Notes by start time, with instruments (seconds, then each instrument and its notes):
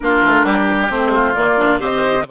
0.00 bassoon A#3, clarinet D4, oboe F4, flute A#4
0.25 bassoon A3
0.43 bassoon G3, oboe G4
0.90 bassoon A3, clarinet C4, flute C5
1.14 oboe F4
1.34 clarinet A#3, bassoon A#3, flute D5
1.57 clarinet D4
1.79 bassoon C4, clarinet G4, oboe C5, flute D#5